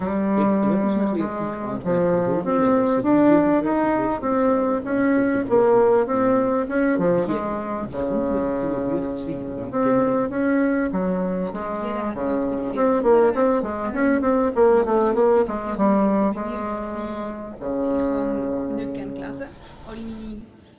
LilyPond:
\new Staff \with { instrumentName = "bassoon" } { \time 4/4 \tempo 4 = 99 g2 gis4 f4 | c'4 d'4 dis'4 c'4 | cis'4 ais4 c'4 cis'8 f8 | gis4 cis2. |
c'4 cis'4 fis4 gis4 | cis4 c'8 ais8 c'8 gis8 cis'8 c'8 | ais8 a8 ais8 gis8 g4 gis4~ | gis4 cis2. | }